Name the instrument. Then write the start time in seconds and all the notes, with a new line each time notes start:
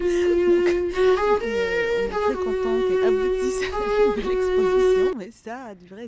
viola
0.00 F4
0.93 F#4
1.16 G#4
1.40 A#4
2.11 G#4
2.34 F#4
3.72 G#4
4.23 F#4